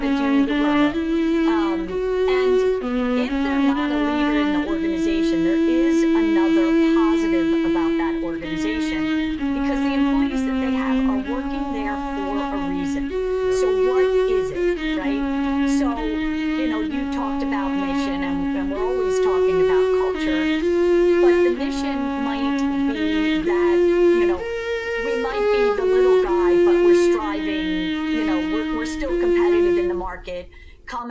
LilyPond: \new Staff \with { instrumentName = "viola" } { \time 4/4 \tempo 4 = 64 cis'8 d'8 e'4 fis'4 b8 cis'8 | d'4 e'2.~ | e'4 dis'4 cis'4 c'4 | cis'2 fis'4. f'16 dis'16 |
cis'4 dis'4 cis'2 | fis'4. dis'8 f'4 cis'4~ | cis'8 dis'8 f'4 ais'4 gis'8 fis'8 | f'4 dis'2 f'4 | }